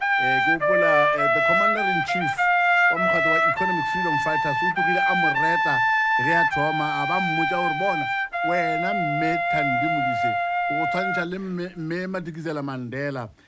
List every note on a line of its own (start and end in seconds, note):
0.00 0.59 G5
0.60 1.17 D5
1.17 1.76 E5
1.76 2.06 G5
2.07 2.20 F5
2.20 2.35 G5
2.37 2.95 F5
2.95 3.55 E5
3.56 4.75 A5
4.75 5.34 G5
5.34 6.51 A5
6.51 8.29 G5
8.32 11.29 F5